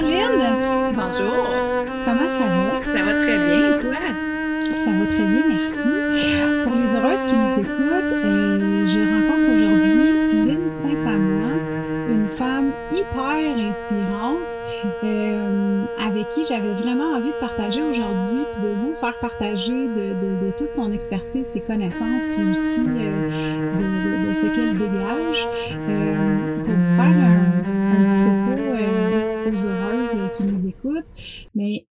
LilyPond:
\new Staff \with { instrumentName = "cello" } { \time 4/4 \tempo 4 = 63 c'4 b4 c'4 d'4 | dis'2 d'4 c'4 | d'4 dis'2 dis4~ | dis4 ais2.~ |
ais1~ | ais2. dis'4 | dis4 dis'4 ais4 dis4 | f4 g4 a4 ais4 | }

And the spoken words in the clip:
Lynn! Bonjour! Comment ça va? Ça va très bien, toi? Ça va très bien, merci. Pour les heureuses qui nous écoutent, euh, je rencontre aujourd'hui Lynn Saint-Amand, une femme hyper inspirante euh, avec qui j'avais vraiment envie de partager aujourd'hui puis de vous faire partager de, de, de toute son expertise, ses connaissances puis aussi euh, de, de, de, ce qu'elle dégage euh, pour vous faire un, un petit topo euh, aux heureuses qui nous écoutent. Mais